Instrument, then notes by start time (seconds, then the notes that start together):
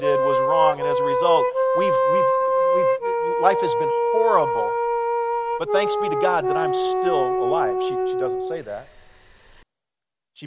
saxophone
0.00 C5
0.77 B4
1.52 C5
2.99 A#4
5.62 G#4
6.36 F#4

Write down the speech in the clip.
did, was wrong. And as a result, we've, we've, we've, life has been horrible. But thanks be to God that I'm still alive. She, she doesn't say that. She